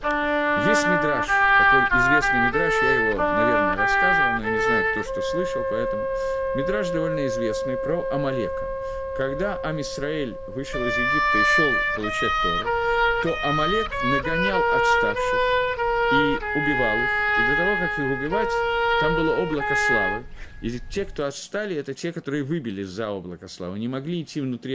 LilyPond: \new Staff \with { instrumentName = "oboe" } { \time 4/4 \tempo 4 = 95 d'2 g'4 f'8 g'8 | a'4 d'4 g'4 a'4 | c''1~ | c''1~ |
c''4 d''2 dis''4 | ais'4 dis''4 cis''8 b'8 ais'4 | b'4 ais'4 gis'2~ | gis'4 ais'2 gis'4 | }